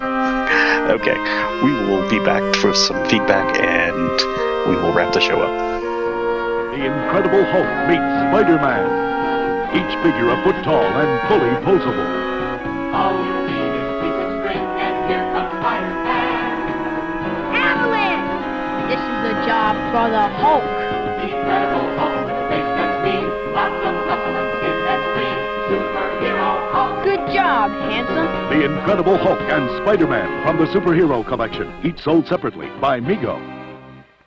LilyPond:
<<
  \new Staff \with { instrumentName = "flute" } { \time 4/4 \tempo 4 = 62 dis''4 c''4 d''4 c''4 | dis''4 f''4 cis''4 dis''4 | f''4 g''4 gis''4 g''4 | gis''2 e''4 fis''4 |
gis''2 a''4 gis''4~ | gis''4 fis''4 f''8 dis''8 f''4 | dis''1 | f''8 dis''2~ dis''8 cis''4 | }
  \new Staff \with { instrumentName = "oboe" } { \time 4/4 g'4 c''4. b'8 g'4 | c''2 ais'4 gis'4~ | gis'4 ais'4 c''4 cis''4 | dis''4 cis''2 b'4~ |
b'2 cis''4 dis''4~ | dis''4 c''4 cis''8 c''8 cis''4 | c''1 | cis''2 c''4 gis'4 | }
  \new Staff \with { instrumentName = "clarinet" } { \time 4/4 c'8 d'8 dis'8 f'8 g'4 dis'4 | g'4 f'2 dis'4 | cis'2 dis'4 ais'4 | gis'8 fis'8 e'8 fis'8 gis'4 fis'4 |
e'2. dis'4~ | dis'4 gis'2.~ | gis'1~ | gis'4 ais'4 gis'8 fis'8 f'4 | }
  \new Staff \with { instrumentName = "bassoon" } { \time 4/4 c'8 ais8 gis4 g4 c4 | c'8 ais8 a4 ais4 c'4 | cis'4 ais4 gis4 ais4 | c'4 cis'2 dis'4 |
e'4 dis'4 cis'4 c'4~ | c'4 gis4 cis'4 cis4 | gis1 | cis'4 fis4 gis4 cis4 | }
>>